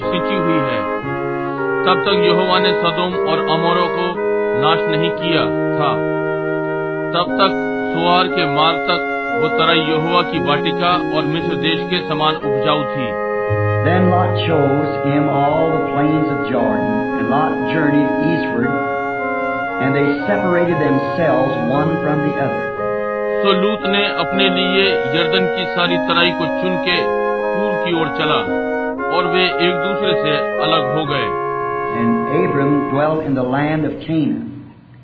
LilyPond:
<<
  \new Staff \with { instrumentName = "trumpet" } { \time 4/4 \tempo 4 = 58 gis'4. ais'8 b'4 cis''4 | b'4 ais'2 fis''4 | f''4. fis''8 gis''2 | dis''2 f''2 |
gis''2 f''4. fis''8 | gis''2 dis''4 f''4 | fis''4 gis''2 fis''4 | f''4 dis''4 cis''2 | }
  \new Staff \with { instrumentName = "horn" } { \time 4/4 dis'4 f'8 g'8 gis'4 ais'4 | gis'4 g'2 gis'4~ | gis'4 ais'4 gis'8 fis'8 gis'8 ais'8 | c''2 cis''4 gis'4~ |
gis'2. ais'8 c''8 | cis''2 c''4 cis''4~ | cis''4 dis''8 cis''8 c''4 ais'4 | gis'8 cis''4 c''8 gis'2 | }
  \new Staff \with { instrumentName = "trombone" } { \time 4/4 c'4 cis'4 dis'4 e'4 | dis'1 | cis'1 | gis'2. cis'4 |
dis'8 cis'8 dis'4 cis'8 c'8 cis'8 dis'8 | f'8 fis'8 gis'2. | ais'4 dis'4 f'8 dis'8 cis'8 dis'8 | f'16 fis'16 gis'4 fis'8 f'2 | }
  \new Staff \with { instrumentName = "tuba" } { \time 4/4 gis4 cis4 gis4 g4 | gis4 dis2 c'4 | cis'4 ais4 f8 dis8 f8 fis8 | gis4 gis,4 cis4 cis'4 |
c'2 cis'2 | cis8 dis8 f8 fis8 gis4 cis'8 c'8 | ais4 c'4 gis4 ais8 c'8 | cis'4 gis4 cis2 | }
>>